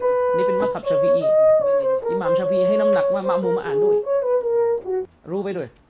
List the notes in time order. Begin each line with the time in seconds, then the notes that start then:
0.00 B4
0.83 C#5
1.21 D#5
1.61 C#5
1.81 C5
2.02 A#4
2.21 C5
2.41 C#5
3.22 C5
3.42 A#4
3.63 G#4
4.03 C#5
4.22 B4
4.41 A#4
4.84 F#4